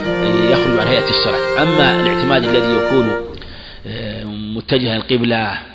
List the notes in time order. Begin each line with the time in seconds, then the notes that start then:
0.00 F3 F4 A#4 D5
0.79 D#3 G4 C5
1.64 F3 F4 A4
2.42 A#3 A#4 D5